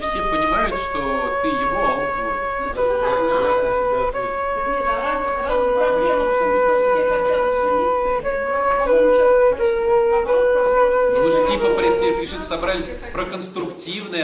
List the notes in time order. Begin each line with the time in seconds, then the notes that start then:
0.00 D#5
0.70 C#5
2.75 B4
4.13 C#5
5.49 B4
8.23 C#5
8.86 B4
9.58 A#4
10.26 B4
11.58 A#4